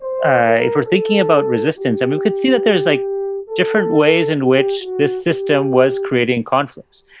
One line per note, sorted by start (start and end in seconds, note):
0.00 0.44 C5
0.44 0.85 A#4
0.85 1.73 A4
1.76 3.47 G4
3.47 4.35 A4
4.39 4.80 G4
4.80 5.24 F#4
5.26 6.14 G4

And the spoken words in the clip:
uh, if we're thinking about resistance, I mean, we could see that there's like different ways in which this system was creating conflicts.